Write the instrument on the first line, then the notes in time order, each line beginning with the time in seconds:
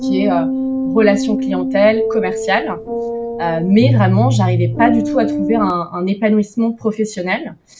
tuba
0.00 C4
1.90 A3
2.86 A#3
3.79 A#2
4.76 D4